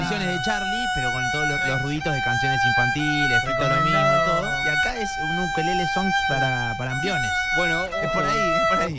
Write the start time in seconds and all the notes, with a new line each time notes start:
0.00 F#5
1.99 G5
2.98 F#5
3.46 E5
4.42 F#5
4.94 G5
6.89 F#5
7.91 E5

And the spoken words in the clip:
canciones de Charlie, pero con todos los, los ruiditos de canciones infantiles, Fito lo mismo y todo. Y acá es un ukelele songs para, para embriones. Bueno, Es ojo, por ahí, es por ahí.